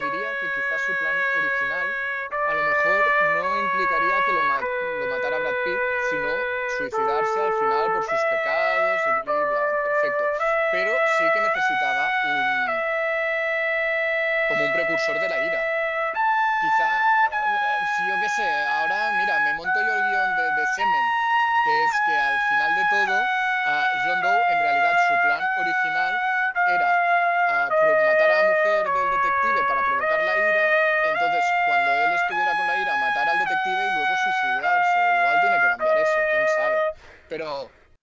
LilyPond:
\new Staff \with { instrumentName = "trumpet" } { \time 4/4 \tempo 4 = 52 cis''2 d''4 cis''4 | b'2 a'4 e''4 | d''4 e''4 fis''4 e''4~ | e''2 a''4 gis''4~ |
gis''4 fis''4 ais''4 gis''4 | fis''4 f''4 fis''4 f''4 | dis''4 cis''4 dis''4 f''4 | gis''4 fis''4 f''4 dis''4 | }